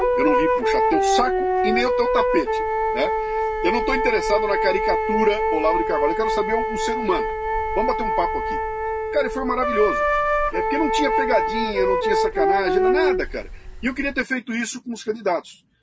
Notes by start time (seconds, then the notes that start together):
0.00 B4
0.61 A4
0.91 G4
1.22 F#4
1.84 B4
2.45 A4
9.60 D5
10.52 A4
11.74 B4
12.01 A4
12.34 G4
12.62 F#4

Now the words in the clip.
eu não vim puxar teu saco e nem o teu tapete. Né? Eu não estou interessado na caricatura Olavo de Carvalho, eu quero saber o, o ser humano. Vamos bater um papo aqui. Cara, foi maravilhoso. Né? Porque não tinha pegadinha, não tinha sacanagem, nada, cara. E eu queria ter feito isso com os candidatos.